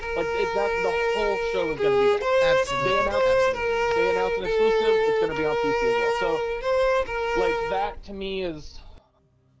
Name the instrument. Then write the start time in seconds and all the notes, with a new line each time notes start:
violin
0.00 A#4
1.77 G#4
2.21 C5
2.66 C#5
3.11 C5
3.53 A#4
4.44 A4
5.29 A#4
6.61 C5
7.06 A#4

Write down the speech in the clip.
Like it, that, the whole show is gonna be that. Absolutely. they announced- absolutely. They announce an exclusive. It's gonna be on PC as well. So, like that to me is,